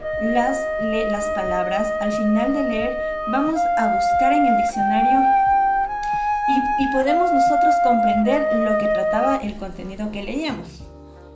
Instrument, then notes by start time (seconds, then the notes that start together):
flute
0.00 D#5
3.53 F5
4.72 G5
5.86 G#5
7.06 F5
8.24 D#5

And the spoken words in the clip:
las, las palabras, al final de leer, vamos a buscar en el diccionario y, podemos nosotros comprender lo que trataba el contenido que leíamos.